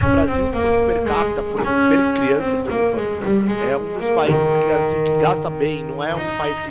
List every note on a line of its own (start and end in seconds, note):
0.01 0.27 C#4
0.27 0.53 C4
0.53 1.05 A#3
1.05 1.58 G#3
1.64 2.40 C#4
2.40 2.66 C4
2.70 2.96 A#3
2.96 3.23 G#3
3.24 3.47 G3
3.47 3.99 G#3
3.99 4.26 A#3
4.28 6.16 D#3
6.16 6.69 D#4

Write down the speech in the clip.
no Brasil, por per capita, por per criança, desculpa, é um dos países que, assim, que gasta bem, não é um país que